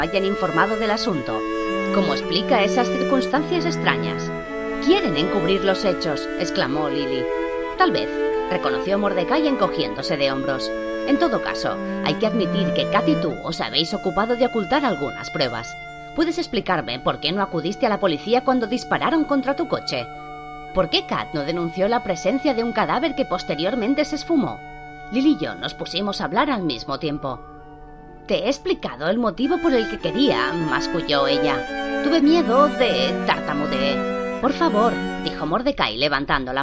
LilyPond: <<
  \new Staff \with { instrumentName = "violin" } { \time 4/4 \tempo 4 = 54 e''4 cis''4 d''4 e''4~ | e''2 b'4 a'4 | b'4 cis''2 d''4 | f''2. fis''4~ |
fis''1~ | fis''1~ | fis''2~ fis''8 g''8 a''4 | g''4 fis''4 e''4 fis''4 | }
  \new Staff \with { instrumentName = "violin" } { \time 4/4 cis''4 a'2 gis'4 | a'2 gis'4 a'4~ | a'8 gis'8 a'2.~ | a'1~ |
a'1~ | a'1~ | a'1 | b'8 cis''8 d''4 cis''8 b'8 ais'4 | }
  \new Staff \with { instrumentName = "viola" } { \time 4/4 a'4 e'4 fis'4 b4 | cis'8 d'8 e'2. | d'4 e'2 a4 | d'1~ |
d'1~ | d'1~ | d'2~ d'8 e'8 fis'8 e'8 | d'8 cis'8 b8 ais8 b4 cis'4 | }
  \new Staff \with { instrumentName = "cello" } { \time 4/4 a4. g8 fis4 e4 | a8 b8 cis'8 d'8 e'4 d'8 c'8 | b4 a4. g8 f8 e8 | d1~ |
d1~ | d1~ | d2. d'8 cis'8 | b8 a8 g8 fis8 g4 fis4 | }
>>